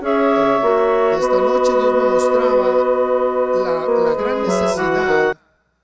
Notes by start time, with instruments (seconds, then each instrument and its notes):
0.00 bassoon C#4, clarinet G#4 E5, saxophone C#5
0.61 bassoon A#3, clarinet F#4
1.17 bassoon B3, saxophone B4, clarinet D#5
3.85 bassoon A#3
4.14 bassoon G#3, clarinet G#4
4.45 bassoon F#3, clarinet E5
4.74 bassoon E3, clarinet F#4 F#5
5.06 bassoon D#3